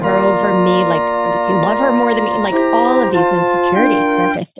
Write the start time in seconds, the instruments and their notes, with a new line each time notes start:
0.00 tuba A#3, trombone F4, horn D5, trumpet A#5
2.49 tuba E4, trombone G4, horn C5
3.13 tuba F4, trombone F4, trumpet A5
3.75 tuba D4, horn A#4, trumpet G5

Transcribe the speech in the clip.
her over me? Like, what does he love her more than me? Like all of these insecurities surfaced